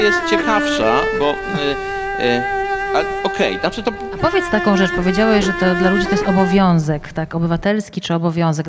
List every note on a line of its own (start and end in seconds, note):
0.00 0.20 F4
0.20 0.40 E4
0.41 0.81 D4
0.83 1.21 A4
1.21 4.20 G4
4.20 5.00 F4
5.01 5.41 G4
5.45 6.05 F4
6.05 6.13 G4
6.13 6.23 G#4
6.24 6.64 G4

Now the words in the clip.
jest ciekawsza, bo... Okej, okay, znaczy to... A powiedz taką rzecz, powiedziałeś, że to dla ludzi to jest obowiązek, tak? Obywatelski czy obowiązek?